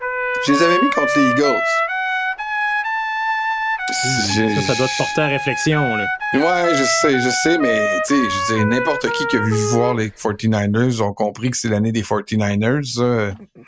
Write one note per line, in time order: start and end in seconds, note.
0.00 0.46 B4
0.46 0.93 C#5
0.93 1.41 D5
1.42 1.88 E5
1.88 2.35 F#5
2.37 2.84 G#5
2.84 3.78 A5
3.78 4.26 F#5
4.27 5.70 G#5
5.70 6.18 F#5
6.19 6.39 G#5
6.39 6.63 F#5
6.63 7.11 E5
7.12 7.59 F#5
7.59 8.07 D#5
8.08 8.56 C#5
8.56 9.03 B4
9.06 9.50 A#4
9.50 9.98 G#4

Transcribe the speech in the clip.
Je les avais mis contre les Eagles. Ça, ça doit te porter à réflexion, là. Ouais, je sais, je sais, mais tu sais, je n'importe qui qui a vu voir les 49ers ont compris que c'est l'année des 49ers.